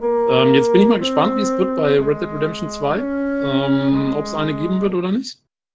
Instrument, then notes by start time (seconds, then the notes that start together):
bassoon
0.00 A#3
0.98 C4
1.98 G#3
2.94 C#4
3.92 G#3